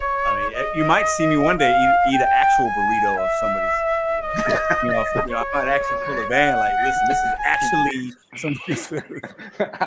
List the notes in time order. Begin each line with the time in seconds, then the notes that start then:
0.00 C#5
0.53 D#5
1.58 F5
2.11 G5
2.64 G#5
3.17 E5
4.21 D#5
5.28 C#5
6.30 F#5
7.37 G#5